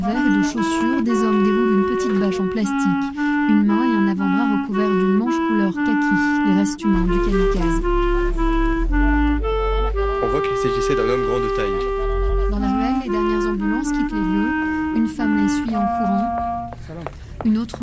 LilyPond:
\new Staff \with { instrumentName = "clarinet" } { \time 4/4 \tempo 4 = 115 ais16 d'8. e'4 fis'2~ | fis'4 cis'4 d'4 e'4 | cis'4 fis'4 e'4 d'4~ | d'4 e'8 f'8 g'8 e'8 f'4 |
e'4 d'4 a'4 g'4~ | g'1 | c'4 f'4 dis'8 d'8 dis'4~ | dis'4 d'4 ais2 | }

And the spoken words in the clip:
verre et de chaussures, des hommes une petite bâche en plastique, une main et un avant-bras recouverts d'une manche couleur kaki, les restes humains du kamikaze. On voit qu'il s'agissait d'un homme grand de taille. Dans la ruelle, les dernières ambulances quittent les lieux. Une femme les suit en courant. Une autre